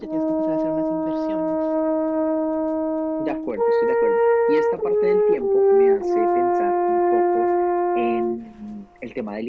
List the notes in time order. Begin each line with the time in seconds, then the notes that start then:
0.00 D#4
3.57 A#4
4.78 G#4
5.40 G4
6.00 F4